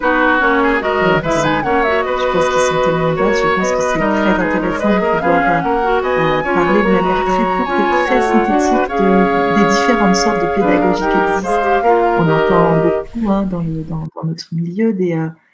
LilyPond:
<<
  \new Staff \with { instrumentName = "flute" } { \time 4/4 \tempo 4 = 147 b'4 cis''4 dis''4 e''8 gis''8 | fis''8 e''8 dis''2~ dis''8. cis''16~ | cis''8. dis''2 b'8 cis''8 dis''16~ | dis''8. f''4 fis''4 gis''4~ gis''16~ |
gis''8. ais''2 gis''4 fis''16~ | fis''4.~ fis''16 f''2~ f''16~ | f''2. g''4 | f''2 dis''2 | }
  \new Staff \with { instrumentName = "oboe" } { \time 4/4 fis'4. gis'8 ais'4 b'4 | cis''4 b'2~ b'8. cis''16~ | cis''4~ cis''16 b'8 ais'4 gis'8 ais'8 b'16~ | b'16 ais'8 gis'4 ais'4 dis''4 cis''16~ |
cis''4~ cis''16 b'8 cis''2~ cis''16~ | cis''4~ cis''16 b'8 cis''2~ cis''16~ | cis''2 b'8 ais'4. | c''4 ais'2. | }
  \new Staff \with { instrumentName = "clarinet" } { \time 4/4 dis'4 cis'4 fis'4 e'8 dis'8 | cis'8 fis'2.~ fis'8~ | fis'4.~ fis'16 dis'2 gis'16~ | gis'8. cis'4. fis'4. f'16~ |
f'8. fis'2 f'4 fis'16~ | fis'16 f'8 fis'4 gis'2~ gis'16~ | gis'2. g'4 | gis'8 g'8 f'4 g'2 | }
  \new Staff \with { instrumentName = "bassoon" } { \time 4/4 b4 ais4 gis8 fis8 gis4 | ais4 b2~ b8. ais16~ | ais8. b4 g4 gis4~ gis16~ | gis16 ais8 b8 cis'8 ais4 b4 cis'16~ |
cis'16 b8 ais8 gis8 fis4 cis'8 b8 a16~ | a8. d'4 cis'2~ cis'16~ | cis'2 d'4 dis'4 | gis4 ais4 dis2 | }
>>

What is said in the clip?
Alors, ils sont je pense qu'ils sont tellement vastes. Je pense que c'est très intéressant de pouvoir euh, euh, parler de manière très courte et très synthétique de, des différentes sortes de pédagogie qui existent. On entend beaucoup hein, dans, le, dans, notre milieu des, euh,